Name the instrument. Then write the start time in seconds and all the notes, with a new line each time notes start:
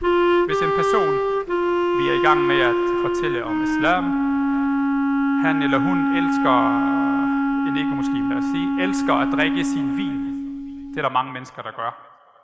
clarinet
0.01 F4
0.47 G4
1.46 F4
3.43 D#4
3.93 C#4